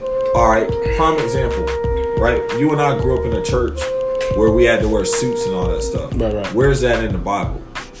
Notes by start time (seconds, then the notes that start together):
0.00 C5
0.55 A#4
3.74 C5
4.89 A#4